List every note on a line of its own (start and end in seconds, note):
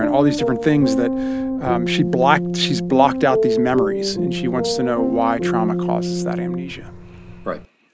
0.00 0.38 D4
0.38 0.80 A#3
0.80 1.64 C4
1.65 2.89 F3
2.89 3.29 C4
3.29 3.70 A3
3.73 4.14 G3
4.16 4.57 F3
4.57 4.95 A#3
4.95 5.37 C4
5.39 6.64 F3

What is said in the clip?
and all these different things that um, she blocked. She's blocked out these memories, and she wants to know why trauma causes that amnesia.